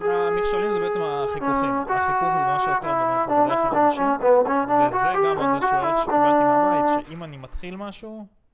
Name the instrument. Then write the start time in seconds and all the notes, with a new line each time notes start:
trombone
0.00 G#4
1.40 C#4
1.88 F#4
2.82 E4
3.28 D4
3.49 E4
3.74 D4
3.95 C#4
4.21 B3
4.46 C#4
4.67 D4
4.92 F#4
5.13 G4
5.39 C#4
5.61 F#4
5.82 E4
6.10 D4